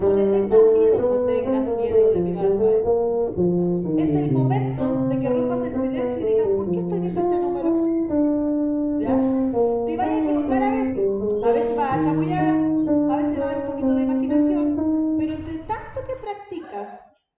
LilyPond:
\new Staff \with { instrumentName = "tuba" } { \time 4/4 \tempo 4 = 126 g4 a4 b4 c'8 ais8 | a8 f8 g8 a8 ais4 f4 | dis8 d8 c4 c'4 b4 | c'8 b8 a8 g8 f4 f'4 |
e'4 d'2 c'4 | ais4 dis'8 d'8 c'4 g8 gis8 | ais4 dis4 dis'4 d'4 | cis'4 c'4 d'4 dis'4 | }